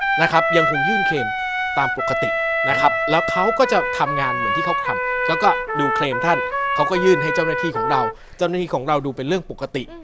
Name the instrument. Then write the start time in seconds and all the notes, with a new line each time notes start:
trumpet
0.00 G5
0.32 E5
0.73 G5
1.15 F#5
1.98 E5
3.62 B4
4.04 C#5
4.84 B4
5.67 A4
6.11 B4
6.50 C#5
6.93 B4
7.74 A4